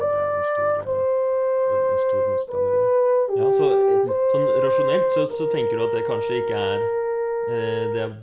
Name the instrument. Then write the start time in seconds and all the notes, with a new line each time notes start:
horn
0.00 D5
0.85 C5
2.48 B4
3.28 G4
4.07 C5
5.30 A#4